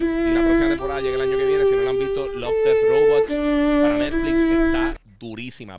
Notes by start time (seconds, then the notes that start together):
0.00 E4
0.78 G4
2.45 A4
3.28 D4
4.10 E4